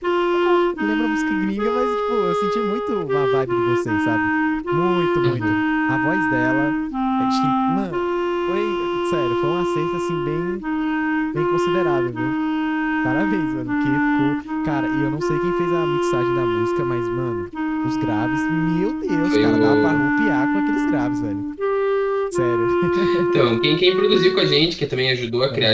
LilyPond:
\new Staff \with { instrumentName = "clarinet" } { \time 4/4 \tempo 4 = 78 f'4 dis'4 gis'2 | g'8 f'8 dis'4 f'4 dis'4~ | dis'4 c'4~ c'16 f'4.~ f'16~ | f'4.~ f'16 dis'4 f'4 dis'16~ |
dis'4.~ dis'16 d'4 dis'4 f'16~ | f'2~ f'8. dis'4~ dis'16~ | dis'8. d'2.~ d'16 | g'4 f'2 fis'4 | }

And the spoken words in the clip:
música gringa, mas, tipo, eu senti muito uma vibe de vocês, sabe? Muito, muito. Uhum. A voz dela, acho que, mano, foi, sério, foi um acerto, assim, bem, bem considerável, viu? Parabéns, mano, porque ficou, cara, e eu não sei quem fez a mixagem da música, mas, mano, os graves, meu Deus, Foi cara, dava pra o- rupiar com aqueles graves, velho. Sério. Então, quem, quem produziu com a gente, que também ajudou a criar Aham.